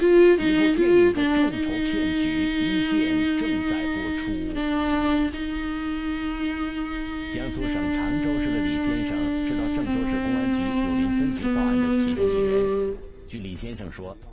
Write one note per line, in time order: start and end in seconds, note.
0.00 0.38 F4
0.38 0.76 D#4
0.76 1.14 F4
1.15 1.51 D4
1.51 4.55 D#4
4.55 5.31 D4
5.33 7.60 D#4
7.60 9.85 D4
9.85 11.37 C4
11.42 12.17 B3
12.17 12.93 G3